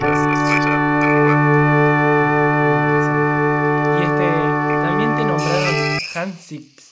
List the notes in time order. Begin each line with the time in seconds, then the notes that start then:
0.00 D3 F#4 A4 D5
5.64 G4 E5